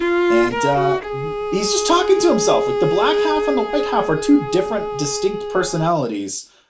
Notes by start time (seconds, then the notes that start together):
0.00 F4
0.51 A#4
0.76 F#4
1.03 G#4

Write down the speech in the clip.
And uh, he's just talking to himself. Like the black half and the white half are two different, distinct personalities